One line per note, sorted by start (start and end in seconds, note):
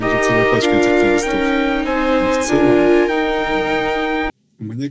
0.00 0.61 D#4
0.00 0.60 G4
0.00 1.85 A#4
0.00 0.61 D#5
0.60 1.23 D4
0.60 1.22 F4
0.60 1.22 F5
1.22 1.84 C#4
1.22 2.47 D#4
1.22 1.84 G5
1.84 2.46 C4
1.84 2.47 C5
1.84 3.08 G#5
2.47 3.07 D4
2.47 3.10 F4
2.47 4.30 A#4
3.07 4.30 D#4
3.07 4.30 G5